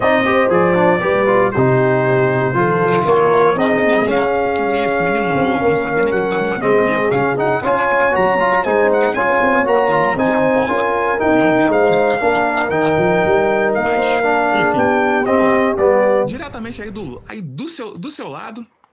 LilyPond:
<<
  \new Staff \with { instrumentName = "trumpet" } { \time 4/4 \tempo 4 = 118 dis''4 d''2 c''4~ | c''2 cis''4 dis''4 | f''1 | fis''4 dis''4 f''8 fis''8 gis''4 |
ais''4 gis''8 fis''8 gis''4 ais''4 | gis''2 g''4 f''4~ | f''4 g''2 f''4~ | f''4 g''4 dis''4 d''4 | }
  \new Staff \with { instrumentName = "horn" } { \time 4/4 d''8 c''4. b'4 g'4~ | g'4 a'4 ais'4 gis'4~ | gis'2. ais'4~ | ais'4 gis'2 cis''4~ |
cis''4 c''4 cis''2 | c''4 ais'2 c''4 | ais'2.~ ais'8 c''8 | ais'8 gis'8 g'2. | }
  \new Staff \with { instrumentName = "trombone" } { \time 4/4 dis'8 g'8 gis'8 d'8 g'8 f'8 dis'4~ | dis'4 f'2 dis'4 | cis'1~ | cis'4 c'4 cis'8 dis'8 f'4 |
fis'8 f'8 dis'4 f'4 fis'8 f'8 | dis'4 f'4 dis'2 | d'4 dis'2. | d'2 c'4 b4 | }
  \new Staff \with { instrumentName = "tuba" } { \time 4/4 c'4 f4 g4 c4~ | c4 f4 ais4 c'4 | cis'2~ cis'8 c'8 ais4 | fis4 gis4 cis4 cis'4 |
fis4 gis4 cis'8 c'8 ais4 | c'4 cis'4 dis'4 gis4 | ais4 dis8 f8 g4 ais4~ | ais4 b4 c'4 g4 | }
>>